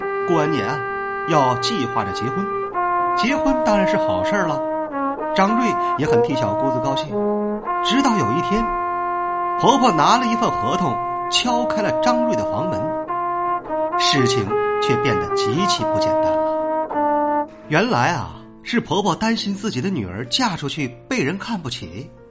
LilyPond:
\new Staff \with { instrumentName = "trombone" } { \time 4/4 \tempo 4 = 110 g'1~ | g'4 f'4 dis'2~ | dis'4 cis'8 dis'8 f'4 ais8 dis'8~ | dis'4 gis4 f'2~ |
f'1~ | f'4 dis'2. | f'4 dis'8 f'8 g'8 gis'4. | g'8 f'8 dis'2 d'4 | }